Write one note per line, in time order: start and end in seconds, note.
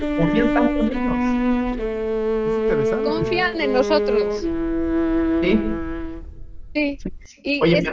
0.00 0.90 D4
0.92 1.78 B3
1.78 3.57 A3
3.59 4.42 G#3
4.42 6.21 E3